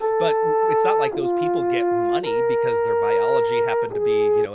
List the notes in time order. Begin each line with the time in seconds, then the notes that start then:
0.00 A4
1.13 F4
2.23 A#4
3.90 G#4